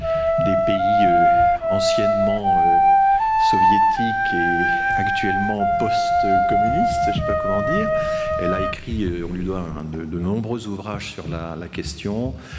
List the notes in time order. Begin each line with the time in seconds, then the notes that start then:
0.00 E5
0.77 F5
1.59 E5
2.41 G5
3.18 A5
3.96 G5
5.58 F5
7.16 D#5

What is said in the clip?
des pays anciennement soviétique et actuellement post-communiste, je ne sais pas comment dire. Elle a écrit, euh, on lui doit de, nombreux ouvrages sur la, question,